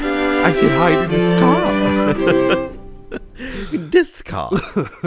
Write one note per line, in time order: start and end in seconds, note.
0.00 0.54 B3
0.00 0.54 D4
0.00 1.09 G4
0.00 0.54 F5
0.54 1.06 C4
0.54 0.80 E4
0.54 1.08 E5
0.80 1.07 G4
1.06 1.59 F3
1.06 1.34 F4
1.06 1.61 A4
1.06 2.17 D5
1.36 1.63 E4
1.61 2.14 G3
1.61 2.15 D4
1.61 2.14 B4
2.14 2.68 C3
2.14 2.68 E4
2.14 2.69 G4
2.14 2.72 C5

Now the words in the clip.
I shall hide in this car! this car.